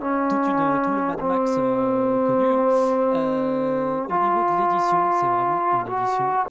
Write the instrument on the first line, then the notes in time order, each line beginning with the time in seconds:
trombone
0.00 C#4
1.20 C4
4.09 F4
5.87 F#4